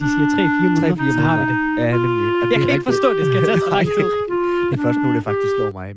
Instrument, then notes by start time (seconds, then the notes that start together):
clarinet
0.00 D4
0.95 D#4
1.88 F4
2.88 G4
3.83 G#4
4.27 F4
4.74 D4
5.25 G4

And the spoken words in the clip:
De siger 3-4 måneder, 3-4 så har vi det. Ja, nemlig. At jeg kan ikke forstå, at det skal tage så lang tid. det, det er først nu, det faktisk slår mig.